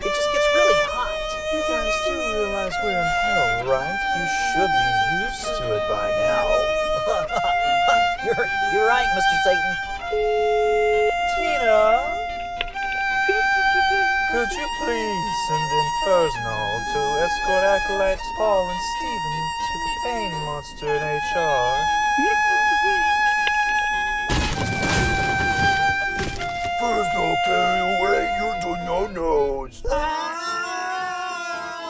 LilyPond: \new Staff \with { instrumentName = "violin" } { \time 4/4 \tempo 4 = 66 d''4 dis''2 f''4 | g''2 dis''2 | f''4 g''2 f''4~ | f''2 g''2 |
ais''2 gis''2 | ais''2. gis''4~ | gis''2. g''4~ | g''4 f''2. | }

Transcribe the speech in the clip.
It just gets really hot. You guys do realize we're in hell, right? You should be used to it by now. you're you're right, Mr. Satan. Tina, Yes, Mr. Could you please send in Fursnall to escort acolytes Paul and Stephen to the pain monster in HR? Yes, Mr. Singh. First, I'll carry away your no-nos. Ah!